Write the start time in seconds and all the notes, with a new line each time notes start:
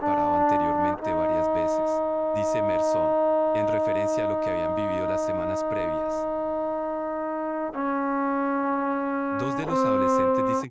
0.00 D4
0.97 D#4
7.73 C#4
9.68 C4